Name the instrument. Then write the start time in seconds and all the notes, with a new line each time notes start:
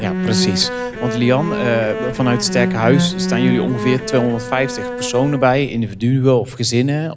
cello
0.00 F#3
0.62 B3
0.94 A3
1.20 G#3
1.84 A3
2.15 G#3
2.45 F#3
2.80 F3
3.10 F#3
3.68 G#3
3.99 A3
4.30 B3